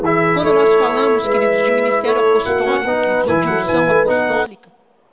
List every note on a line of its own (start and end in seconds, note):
0.00 0.41 E3
0.00 2.64 E4
0.00 0.43 G#4
0.00 0.43 E5
0.42 1.23 A3
0.42 1.23 A4
0.42 1.24 C#5
1.23 2.03 G#3
1.23 2.04 B4
1.23 2.05 E5
2.03 2.44 A3
2.03 2.45 A4
2.03 2.45 C#5
2.45 2.84 A#3
2.45 2.84 F#4
2.45 3.26 F#5
2.64 2.84 C#4
2.84 3.25 B3
2.84 3.27 D#4
2.84 3.45 B4
3.27 3.47 E3
3.27 4.06 E4
3.27 3.46 G#5
3.46 3.68 F#3
3.46 3.64 A4
3.46 3.66 F#5
3.64 3.88 E3
3.64 4.25 B4
3.64 4.07 G#5
3.88 4.08 A3
4.06 4.46 B3
4.06 4.46 D#4
4.06 4.46 F#5
4.29 4.46 A4